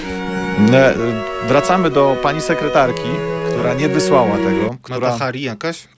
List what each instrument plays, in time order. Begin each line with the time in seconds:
0.00 cello F#3, viola C#4, violin A#4 F#5
0.94 cello A#3, viola F#4, violin C#5 E5
1.89 cello B3, violin B4 D#5
2.82 cello E3, viola G#4, violin C#5
3.78 cello F#3, viola F#4, violin A#4
4.23 viola E4